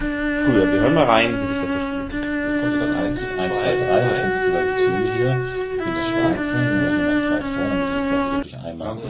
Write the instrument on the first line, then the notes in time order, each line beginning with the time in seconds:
cello
0.00 D4
1.05 C#4
2.11 D4
3.16 F#4
5.79 E4
6.36 D4
7.40 C#4